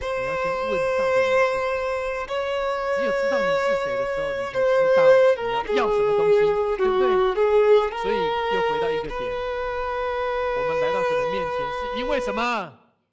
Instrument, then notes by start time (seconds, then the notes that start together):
violin
0.01 C5
2.27 C#5
4.53 C5
5.36 A#4
5.67 G#4
6.79 F#4
7.35 G#4
7.91 A#4
9.09 B4